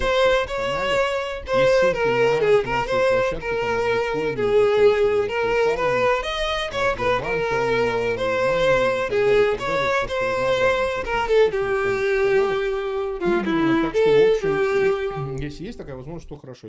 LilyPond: \new Staff \with { instrumentName = "violin" } { \time 4/4 \tempo 4 = 125 c''4 cis''2 c''4 | ais'4 gis'8 ais'8 c''4 ais'4~ | ais'4 gis'2 ais'4 | b'4 dis''4 cis''8 b'8 ais'4~ |
ais'4 c''2 gis'4 | cis''4 c''2 ais'8 a'8 | g'2.~ g'8 f'8 | e'4 a'4 g'2 | }